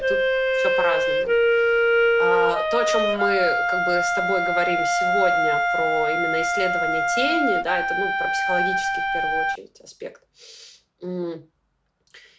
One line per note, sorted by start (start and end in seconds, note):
0.00 1.26 C5
1.26 2.53 A#4
2.53 3.17 D#5
3.17 7.64 F5
7.65 9.55 G5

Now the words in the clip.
Тут все по-разному. А, то, о чем мы как бы с тобой говорим сегодня про именно исследование тени, да, это ну, про психологический в первую очередь аспект.